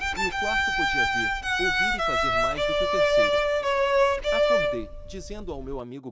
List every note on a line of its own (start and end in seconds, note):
0.00 0.14 G5
0.16 0.30 A5
0.31 1.42 G5
1.42 1.98 F#5
1.98 2.54 E5
2.56 3.62 D5
3.62 4.18 C#5
4.23 4.79 D5